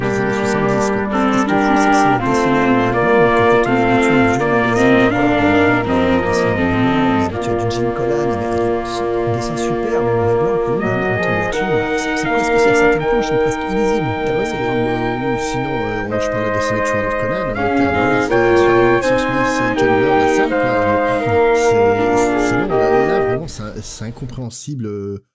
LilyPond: <<
  \new Staff \with { instrumentName = "trumpet" } { \time 4/4 \tempo 4 = 82 g'4. a'8 ais'4 c''4 | d''4 f''4 d''8 dis''8 f''4 | dis''2 d''2~ | d''2~ d''8. dis''4 fis''16~ |
fis''8. f''4 g''2~ g''16~ | g''2 dis''2 | f''4 g''4 gis''4 g''4 | f''2. dis''4 | }
  \new Staff \with { instrumentName = "flute" } { \time 4/4 d'2 g'4 f'4~ | f'2. ais'4~ | ais'4 a'4 f'2~ | f'2~ f'8. fis'8 gis'8 ais'16~ |
ais'1~ | ais'2 c''2 | gis'4 cis''4 c''4 g'4 | c''4 ais'4. gis'8 g'4 | }
  \new Staff \with { instrumentName = "viola" } { \time 4/4 ais4. c'8 d'4 c'4 | ais4 c'4 ais8 c'8 d'4 | c'8 ais8 c'4 ais2~ | ais2.~ ais8. dis'16~ |
dis'4~ dis'16 d'8 dis'2~ dis'16~ | dis'1 | cis'8 dis'8 f'4 dis'2~ | dis'2 d'4 ais4 | }
  \new Staff \with { instrumentName = "bassoon" } { \time 4/4 g2. a4 | ais4 a4 ais4 d8 dis8 | f2 ais,2~ | ais,4. ais4~ ais16 fis8 f8 dis16~ |
dis8. ais4 dis2~ dis16~ | dis2 gis2 | cis'8 c'8 ais4 c'4 ais4 | gis4 ais4 ais,4 dis4 | }
>>